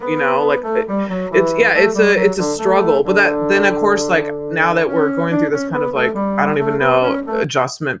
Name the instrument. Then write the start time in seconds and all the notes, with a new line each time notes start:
bassoon
0.00 B3
0.63 A3
0.88 G3
1.09 F#3
1.30 E3
1.74 A3
1.94 G3
2.15 F#3
2.37 D3
2.57 A3
3.04 D3
4.85 C#4
5.29 D4
5.52 C#4
5.71 B3
5.94 A3
6.13 G3
6.58 A3
6.78 B3
7.00 C#4
7.26 A3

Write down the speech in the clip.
you know like it, it's yeah it's a it's a struggle but that then of course like now that we're going through this kind of like i don't even know adjustment